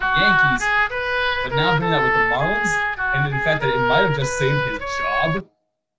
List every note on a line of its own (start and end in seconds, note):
0.00 0.59 F#4
0.59 0.89 G#4
0.89 1.49 B4
1.50 1.80 A#4
1.81 2.38 A4
2.38 2.97 G#4
2.97 3.27 F#4
3.31 3.60 G#4
3.60 4.20 A#4
4.20 4.80 B4
4.80 5.40 C#5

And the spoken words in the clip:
the Yankees, but now bringing that with the Marlins and the fact that it might have just saved his job.